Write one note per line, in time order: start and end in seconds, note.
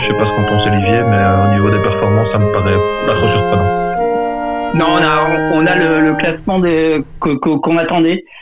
0.00 0.79 G#3
0.00 0.82 D#4
0.00 0.79 C5
0.00 0.39 G#5
0.40 0.80 F#5
0.80 1.56 A#3
0.80 1.60 C#4
0.80 2.38 C#5
0.80 1.59 F5
1.56 2.35 G3
1.56 2.38 A#4
1.56 3.18 D#5
2.38 3.15 G#3
2.38 3.97 G#4
2.38 3.96 C5
3.15 3.94 F3
3.15 4.74 F5
3.95 4.74 A#3
3.95 4.77 D4
3.95 6.35 A#4
4.74 6.34 D#3
4.74 5.55 D#4
4.74 6.31 G5
5.55 6.34 D4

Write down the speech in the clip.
Je sais pas ce qu'en pense Olivier, mais au niveau des performances, ça me paraît pas trop surprenant. Non, on a, on a le, classement qu'on attendait